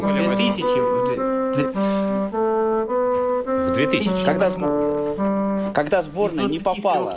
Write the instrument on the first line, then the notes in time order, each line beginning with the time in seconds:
bassoon
0.00 G3
0.59 B3
1.16 C4
1.74 G3
2.31 A3
2.86 B3
3.45 C4
4.05 F#3
4.58 D3
5.17 G3